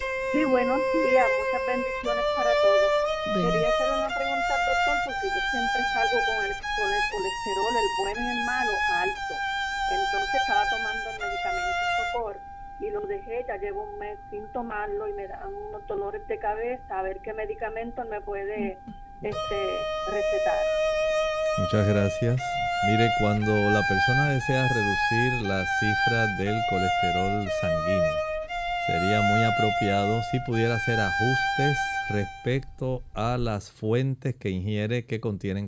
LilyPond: \new Staff \with { instrumentName = "violin" } { \time 4/4 \tempo 4 = 59 c''2 d''4 dis''4 | f''4 g''4. gis''8 ais''4 | gis''4 g''2 f''4 | g''1~ |
g''2. dis''4~ | dis''2 f''4 g''4 | gis''4 g''4 f''4 dis''4 | f''2 g''2 | }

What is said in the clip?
Sí, buenos días. Muchas bendiciones para todos. Quería hacerle una pregunta al doctor porque yo siempre salgo con el, con el colesterol, el bueno y el malo, alto. Entonces estaba tomando el medicamento Socor y lo dejé, ya llevo un mes sin tomarlo y me dan unos dolores de cabeza, a ver qué medicamento me puede este, recetar. Muchas gracias. Mire, cuando la persona desea reducir la cifra del colesterol sanguíneo, sería muy apropiado si pudiera hacer ajustes respecto a las fuentes que ingiere que contienen